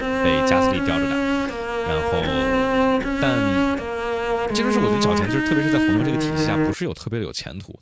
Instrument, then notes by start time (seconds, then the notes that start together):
cello
0.00 C4
0.75 C#4
1.49 A#3
2.25 C4
3.03 C#4
3.77 A#3
4.49 G#3
5.25 D#4
5.99 D#3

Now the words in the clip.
被加斯利吊着打。然后，但这就是我觉得角田就是特别是在红牛这个体系下，不是有特别有前途。